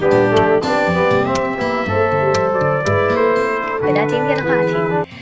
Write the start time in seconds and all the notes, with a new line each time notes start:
0.00 G3 B3 D4 G4
0.29 A3
0.62 B3 D4 G4 D5
0.93 G3 B3
1.24 C4 E5
1.57 B3 E4
1.88 A3 A4 C5
2.20 G3
2.52 F#3 D5
2.84 G#3 E4 B4
3.15 A3 C5
3.49 A4
3.81 D3 F#4 B4
4.09 D4
4.42 E3 B3 G#4
4.72 E4
4.90 D4